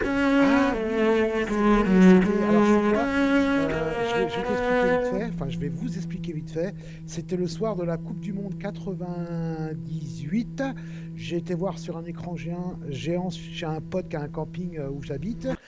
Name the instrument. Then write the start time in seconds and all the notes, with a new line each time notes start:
cello
0.04 C#4
0.73 A3
1.48 G#3
1.85 F#3
2.24 G#3
2.95 C#4
3.71 A#3
4.44 B3
5.17 E3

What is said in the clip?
Ah oui, c'est vrai, c'était. Alors c'est quoi? Euh, Je vais, je vais t'expliquer vite fait. Enfin, je vais vous expliquer vite fait. C'était le soir de la Coupe du Monde 98. J'ai été voir sur un écran géant, géant chez un pote qui a un camping euh, où j'habite.